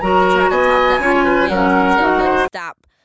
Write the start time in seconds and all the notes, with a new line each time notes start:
0.00 F#3 F#4 A#4 A#5
0.50 B3 D#5 G#5
0.98 C#4 F4 C#5
1.24 B4
1.48 F#3 C#4 A#4 F#5
1.98 D#4 F#4
2.24 C5